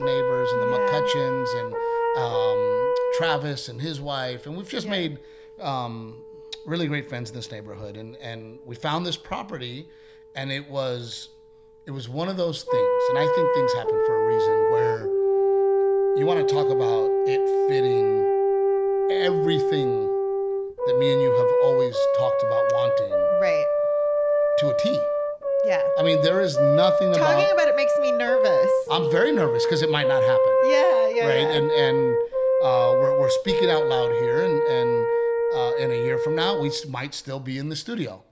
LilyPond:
\new Staff \with { instrumentName = "horn" } { \time 4/4 \tempo 4 = 52 b'4. ais'8 b'4 a'4~ | a'1~ | a'2. b'4 | a'4 g'2.~ |
g'2 b'4 cis''4 | d''2 cis''4 d''4~ | d''8 c''8 ais'4 c''4 ais'4 | c''4 ais'2. | }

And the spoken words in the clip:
neighbors, and the Yeah. McCutcheons and um, Travis and his wife, and we've just made um, really great friends in this neighborhood. And and we found this property, and it was it was one of those things, and I think things happen for a reason where you want to talk about it fitting everything that me and you have always talked about wanting Right. to a T. Yeah. I mean, there is nothing Talking about. Talking about it makes me nervous. I'm very nervous because it might not happen, Yeah. Yeah. right? yeah. And and uh, we're we're speaking out loud here, and and uh, in a year from now, we might still be in the studio,